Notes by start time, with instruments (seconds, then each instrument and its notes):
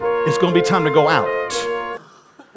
0.00 tuba A#3, trombone F4, horn A#4, trumpet C#5
0.47 tuba A3, horn C5, trumpet F5
0.75 horn A#4
1.01 horn C5
1.25 trumpet D#5
1.49 tuba A#3, horn A#4, trumpet C#5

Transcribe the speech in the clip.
it's going to be time to go out.